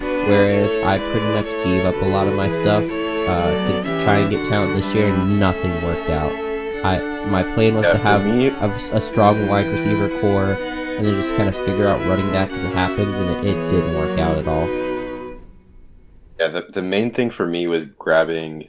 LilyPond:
<<
  \new Staff \with { instrumentName = "violin" } { \time 4/4 \tempo 4 = 125 b'4 cis''4 d''4 cis''4 | b'2 cis''4 d''4 | e''4 fis''4 e''2~ | e''2 fis''2~ |
fis''2. g''4~ | g''4 fis''2 e''4 | dis''4 e''4 fis''8 e''8 dis''4 | cis''2 b'2 | }
  \new Staff \with { instrumentName = "violin" } { \time 4/4 fis'8 gis'8 a'4 b'4 a'4~ | a'4 gis'4 a'2 | g'4 fis'4 b'4 a'4~ | a'1~ |
a'2 b'2~ | b'2. g'8 a'8 | b'2 fis'2 | gis'4 fis'8 e'8 dis'2 | }
  \new Staff \with { instrumentName = "viola" } { \time 4/4 d'4 e'2. | fis'4 e'2 a8 b8 | cis'4 d'2 cis'4~ | cis'2 d'2~ |
d'2. e'4~ | e'2 dis'4 e'4 | fis'4 e'8 d'8 cis'4 b4~ | b4 ais4 fis2 | }
  \new Staff \with { instrumentName = "cello" } { \time 4/4 b4 a4 gis4 a4 | d4 e4 a4 fis4 | e4 d4 g4 a4~ | a2 d'2 |
d4 d'8 cis'8 b8 a8 g8 fis8 | e4 b2 c'4 | b8 a8 gis4 ais4 b4 | e4 fis4 b,2 | }
>>